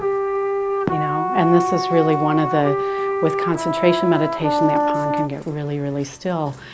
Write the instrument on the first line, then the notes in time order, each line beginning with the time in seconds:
trombone
0.00 G4
0.89 F#4
2.64 G4
3.53 E4
4.41 D4